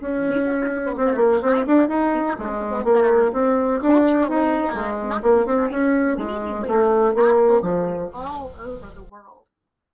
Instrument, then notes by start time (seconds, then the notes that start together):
bassoon
0.00 C#4
0.96 C4
1.16 A#3
1.41 C4
1.66 D4
1.88 D#4
2.38 G#3
2.84 A#3
3.32 C4
3.81 D4
4.28 D#4
4.74 G#3
5.22 A#3
5.46 C4
5.70 C#4
6.17 G#3
6.67 A3
7.14 A#3
7.62 F3